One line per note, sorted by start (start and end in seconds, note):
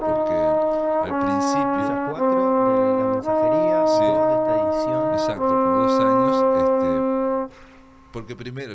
0.00 1.07 D#4
1.09 2.15 C#4
2.15 3.22 C4
3.22 5.36 D#4
5.36 7.50 C4